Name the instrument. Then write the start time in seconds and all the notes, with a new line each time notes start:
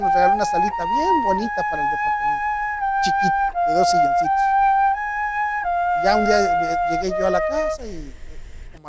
flute
0.00 G5
0.34 G#5
0.70 A#5
1.38 G#5
2.80 G5
3.53 F5
4.23 G5
4.93 G#5
5.63 F5
7.07 D#5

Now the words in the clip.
nos regaló una salita bien bonita para el departamento, chiquita, de dos silloncitos. Y ya un día llegué yo a la casa y eh, como